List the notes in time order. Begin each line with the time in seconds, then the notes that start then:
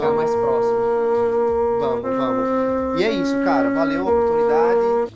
0.00 A#3
2.02 C4
3.04 C#4
4.05 A#3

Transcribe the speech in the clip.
ficar mais próximo. Vamos, vamos. E é isso, cara. Valeu a oportunidade.